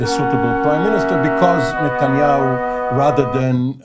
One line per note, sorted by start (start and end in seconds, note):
0.00 1.73 A#3
0.00 1.72 C#4
0.00 3.42 F#4
0.00 0.86 F#5
0.86 1.71 E5
1.71 3.42 B3
1.71 3.42 D#5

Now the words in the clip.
a suitable prime minister because Netanyahu, rather than